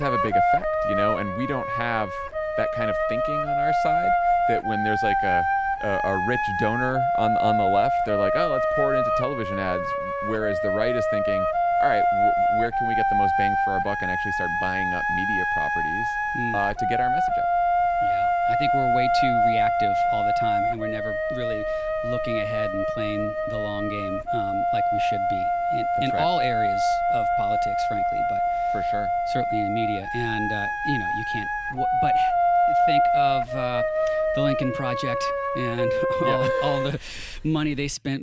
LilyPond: \new Staff \with { instrumentName = "flute" } { \time 4/4 \tempo 4 = 52 cis''16 f''16 dis''8 cis''4 dis''4 f''4 | g''4 gis''4 f''4 dis''4 | cis''4 dis''4 f''4 g''4 | gis''2~ gis''8 fis''8 f''4~ |
f''2 dis''2~ | dis''4 f''2.~ | f''2 gis''4. fis''8 | f''4 dis''4 cis''4 c''4 | }